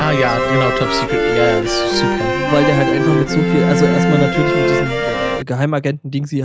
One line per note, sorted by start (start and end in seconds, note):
0.00 0.81 C4
0.00 1.08 G4
0.00 0.83 C5
0.00 1.07 E5
0.81 1.08 C#4
0.81 1.07 A#4
1.07 1.36 D4
1.07 2.45 F4
1.07 1.61 A4
1.07 1.61 F5
1.36 1.63 C4
1.64 1.90 A#3
1.64 1.90 D5
1.64 3.25 G5
1.90 2.17 G3
1.90 2.17 A#4
2.18 2.74 C4
2.18 2.97 C5
2.45 2.72 D4
2.73 3.27 C3
2.73 3.26 E4
2.97 3.24 G4
3.25 4.35 F3
3.25 4.33 C4
3.25 4.32 A4
3.25 5.42 F5
4.32 4.86 A3
4.32 4.87 F4
4.32 4.86 C5
4.86 5.12 A#3
4.86 5.42 A#4
4.86 5.42 D5
5.12 5.39 C4